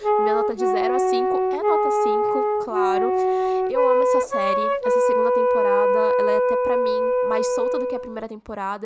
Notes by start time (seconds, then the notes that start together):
0.00 G#4
0.54 F#4
1.59 G#4
2.69 F#4
3.72 B4
4.29 C#5
4.80 B4